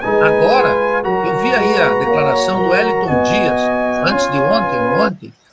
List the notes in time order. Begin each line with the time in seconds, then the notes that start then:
0.00 G#3 D#4 B4 G#5
0.55 F4
1.03 F#3 F#4 A#4 A#5
1.56 G#3 B4
2.04 A#3 C#5
2.56 F#3 A#4
3.07 B3 D#5 G#5
4.08 C#4 F4 C#5
4.61 B4